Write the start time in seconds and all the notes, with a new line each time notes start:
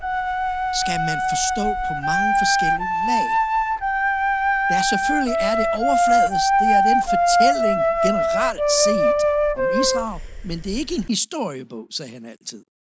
0.00 F#5
2.01 G5
2.78 A5
3.80 G5
5.26 E5
5.78 F5
6.29 G5
7.06 F5
7.52 E5
8.56 D5
9.55 C5